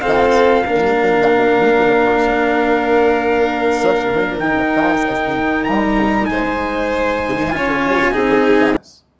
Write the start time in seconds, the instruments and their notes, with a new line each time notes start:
0.00 cello C4, bassoon F4, violin A4, trumpet F5
0.66 bassoon A#3, cello D4, violin A#4
4.39 cello D#4, bassoon D#4, trumpet G5
5.63 bassoon G3, trumpet A#5
6.25 bassoon G#3, violin C5, trumpet G#5
7.51 bassoon C#4, cello F4, violin C#5
8.11 bassoon C4, cello D#4, violin G#4